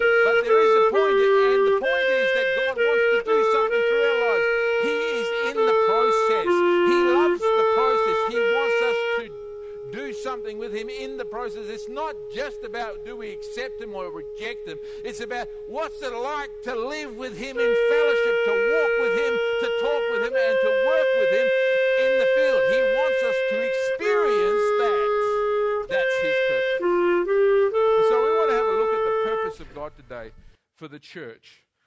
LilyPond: \new Staff \with { instrumentName = "clarinet" } { \time 4/4 \tempo 4 = 65 ais'8 a'8 g'4 c''4 ais'8 a'8 | ais'2 a'4 f'4 | a'4 ais'4 gis'2~ | gis'1~ |
gis'2. ais'4~ | ais'2 c''2~ | c''2 gis'2 | c''4 f'8 g'8 a'2 | }